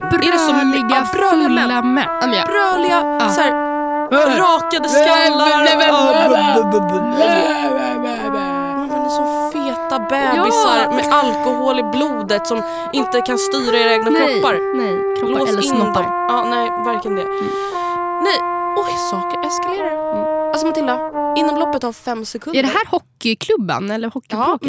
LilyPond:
\new Staff \with { instrumentName = "trombone" } { \time 4/4 \tempo 4 = 88 fis'2. e'4 | d'2 e'4 d'4~ | d'1 | cis'4 d'4 e'4 d'4~ |
d'2 e'4 fis'8 g'8 | a'4 g'2 f'4~ | f'4 g'4 f'2~ | f'4 dis'2 d'4 | }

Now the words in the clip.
Är det Bröliga, ja, bröliga fulla män. män. Jag- Bröliga, Ja. så här, rakade skallar. Man bara, ni är som feta bebisar Ja. med alkohol i blodet som inte kan styra era egna nej, kroppar. nej, kroppar Lås eller in snoppar. dem. Ja, nej, varken det. Nej, oj saker eskalerar. Mm. Alltså Matilda, inom loppet av fem sekunder. Är det här hockeyklubban eller Ja, hockeybråket?